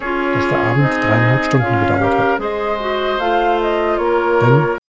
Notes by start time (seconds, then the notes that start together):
0.00 C#4 F4 G#4 C#5
0.77 C4 D#4 D#5
1.58 C#4 F4 F5
1.98 G4 A#4
2.38 G#3 G#4 C5 D#5
2.79 F#4
3.18 A3 F4 F5
3.61 D#5
3.97 A#3 A#4 C#5